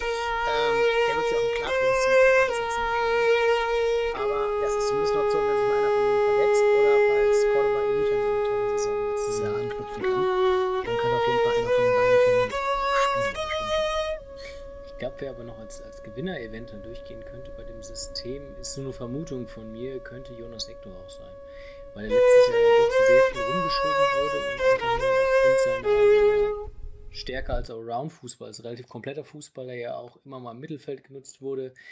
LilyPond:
\new Staff \with { instrumentName = "violin" } { \time 4/4 \tempo 4 = 72 ais'2 c''4 ais'4~ | ais'4 gis'2.~ | gis'1 | fis'4 ais'4 b'4 cis''4 |
dis''4 cis''2.~ | cis''1~ | cis''2~ cis''8 b'8 ais'8 c''8 | cis''4. c''16 ais'16 c''4 gis'4 | }